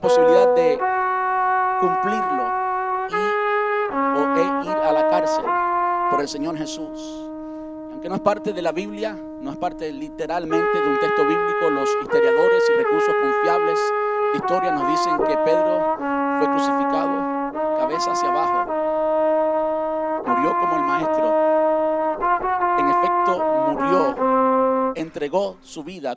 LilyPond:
\new Staff \with { instrumentName = "trombone" } { \time 4/4 \tempo 4 = 77 b4 fis'2. | gis'4 cis'4 dis'4 f'4 | dis'1~ | dis'4. gis'2 ais'8~ |
ais'8 gis'2 fis'8 f'8 dis'8~ | dis'8 cis'2 dis'8 f'4 | dis'2 f'4 dis'4~ | dis'8 f'16 fis'16 f'4 dis'8 cis'8 c'4 | }